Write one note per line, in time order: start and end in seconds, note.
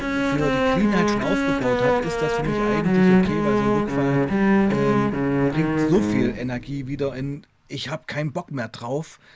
0.00 0.39 C#4
0.39 0.80 C4
0.81 1.22 G#3
1.22 1.62 C#4
1.62 2.03 B3
2.03 2.44 A#3
2.45 2.84 G#3
2.84 3.25 F#3
3.26 3.87 G#3
3.87 4.28 C#3
4.29 4.70 G3
4.72 5.12 G#3
5.12 5.52 C#3
5.52 5.93 D#3
5.95 6.36 G#2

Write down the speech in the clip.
für die Cleanheit schon aufgebaut hat, ist das für mich eigentlich okay, weil so ein Rückfall ähm, bringt so viel Energie wieder in, ich habe keinen Bock mehr drauf,